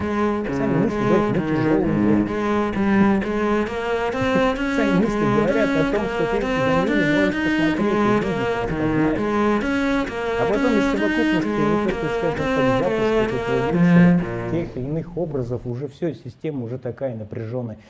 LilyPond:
\new Staff \with { instrumentName = "cello" } { \time 4/4 \tempo 4 = 131 gis4 cis4 gis4 dis4 | gis,4 gis4 g4 gis4 | ais4 c'4 cis'4 gis4 | cis'4 ais4 c'4 d'4 |
dis'4 gis4 ais4 dis4 | gis4 cis'4 ais4 cis'4 | dis'4 gis4 ais4 c'4 | a4 ais4 f4 ais,4 | }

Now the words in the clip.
Сами мысли говорят, мы тяжелые, Сами мысли говорят о том, что ты за ними можешь посмотреть, увидеть, распознать. А потом из совокупности вот этой, скажем так, запуска вот этого миксера, тех или иных образов, уже все, система уже такая напряженная.